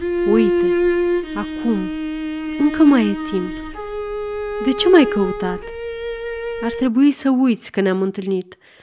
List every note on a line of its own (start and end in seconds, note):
0.00 1.23 F4
1.23 3.73 D#4
3.74 5.61 G#4
5.61 6.86 A#4